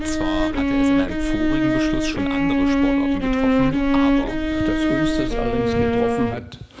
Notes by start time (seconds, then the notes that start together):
0.00 D#4
0.54 C#4
1.09 D#4
2.16 C#4
3.20 C4
3.72 C#4
4.26 D#4
5.30 A#3